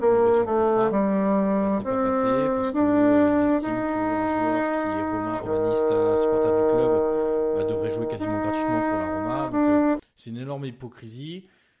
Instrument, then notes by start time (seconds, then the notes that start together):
bassoon
0.00 A#3
0.45 A3
0.90 G3
1.83 C4
2.73 D4
3.62 D#4
5.44 D#3
8.18 D#4
9.51 D4